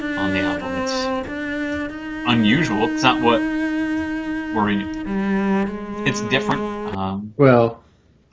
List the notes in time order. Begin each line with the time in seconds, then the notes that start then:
0.00 D4
0.60 C4
1.27 D4
1.89 D#4
5.05 G3
5.67 G#3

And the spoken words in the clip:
on the album? It's unusual. It's not what we're. It's different. Um, Well,